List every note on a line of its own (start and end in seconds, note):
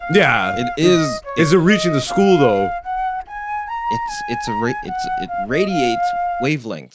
0.00 0.80 F5
0.80 1.21 D#5
1.23 1.64 C#5
1.65 2.05 D#5
2.05 2.82 F5
2.82 3.22 F#5
3.27 3.67 G#5
3.68 4.07 A#5
4.07 4.46 G#5
4.46 4.65 A#5
4.65 4.85 G#5
4.86 5.26 F#5
5.27 5.47 F5
5.48 5.67 D#5
5.67 6.48 F5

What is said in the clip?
yeah? It is. is it reaching the school though? It's it's a ra- it's it radiates wavelengths.